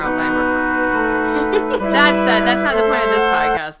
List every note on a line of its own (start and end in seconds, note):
0.00 0.91 B2
0.00 1.80 D#4
0.00 1.78 F#4
0.00 1.79 B4
0.92 1.79 A3
1.78 2.68 G3
1.78 2.68 E4
1.78 2.68 B4
1.78 3.14 E5
2.68 3.57 A3
2.68 3.57 A4
2.68 3.57 C5
3.14 3.57 F#5